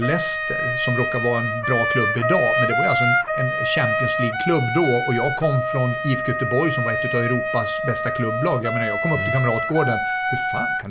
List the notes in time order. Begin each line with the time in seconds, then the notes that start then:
0.01 D#5
1.62 D5
2.21 D#5
2.69 F5
3.26 D#5
4.32 F#5
5.41 D#5
8.63 E5
9.73 F#5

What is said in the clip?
Leicester, som råkar vara en bra klubb idag, men det var ju alltså en, en Champions League-klubb då och jag kom från IFK Göteborg som var ett av Europas bästa klubblag. Jag menar, jag kom upp till Kamratgården. Hur fan kan